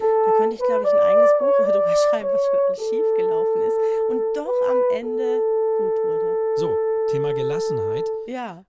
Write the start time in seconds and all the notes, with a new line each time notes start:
0.00 A4
0.59 B4
0.84 D5
1.39 C#5
1.64 D5
2.20 C#5
2.78 A4
4.44 B4
5.02 A4